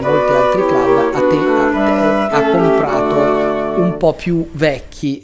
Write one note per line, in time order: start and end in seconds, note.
0.00 0.84 B3
0.00 0.57 F#4
0.00 0.57 B4
0.00 0.58 D5
0.57 1.13 E4
0.57 1.12 G4
0.57 1.15 C#5
0.84 1.13 A#3
1.12 1.42 B3
1.12 2.28 D4
1.12 1.70 F#4
1.12 1.73 B4
1.44 1.73 A3
1.72 2.30 G3
1.72 2.29 B4
1.72 2.86 E5
2.29 2.87 A3
2.29 2.86 C#4
2.29 2.58 A4
2.58 2.86 G4
2.86 4.02 D3
2.86 4.01 A3
2.86 4.01 F#4
2.86 4.00 D5